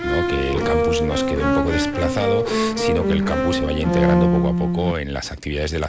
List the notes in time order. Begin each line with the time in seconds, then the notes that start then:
0.00 F4
0.59 A#3
1.10 C4
1.40 C#4
1.70 D4
1.93 C4
2.18 A#3
2.49 A3
2.75 A#3
3.01 G3
3.29 C4
3.83 F3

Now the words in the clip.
¿no? Que el campus nos quede un poco desplazado, sino que el campus se vaya integrando poco a poco en las actividades de la